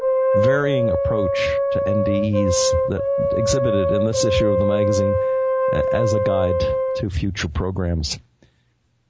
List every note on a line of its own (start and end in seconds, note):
0.00 0.59 C5
0.60 2.32 C#5
2.32 2.91 C5
2.94 4.12 C#5
4.12 7.06 C5